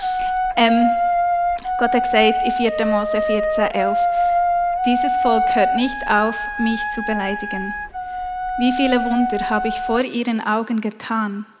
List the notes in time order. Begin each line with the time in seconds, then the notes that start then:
0.00 F#5
0.54 F5
1.61 F#5
2.64 D#5
3.70 F5
4.75 F#5
5.78 G#5
7.91 F#5